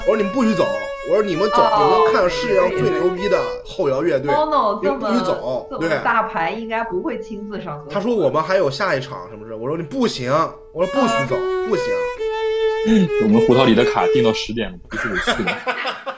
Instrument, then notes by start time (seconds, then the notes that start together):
violin
0.00 C#5
1.34 D5
1.77 A4
2.29 B4
2.71 F#4
3.17 B4
3.62 A4
10.82 C#5
11.29 F#4
11.72 B4
12.18 A4
13.07 G#4
13.32 A4
13.51 B4
13.75 G#4
13.99 A4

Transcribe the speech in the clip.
我说你们不许走！我说你们走，你们看世界上最牛逼的后摇乐队，你们不许走。对，大牌应该不会亲自上。他说我们还有下一场，是不是？我说你不行，我说不许走，不行。我们胡桃里的卡订到十点了，必须得去。